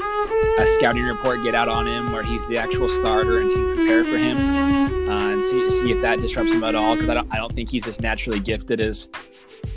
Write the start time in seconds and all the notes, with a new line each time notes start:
0.00 G#4
0.30 A4
0.86 G#4
2.63 F#4
3.76 E4
4.04 D#4
4.31 C#4
4.88 F#4
6.37 E4
6.63 D#4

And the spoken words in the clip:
a scouting report get out on him where he's the actual starter and teams prepare for him uh, and see see if that disrupts him at all because I don't I don't think he's as naturally gifted as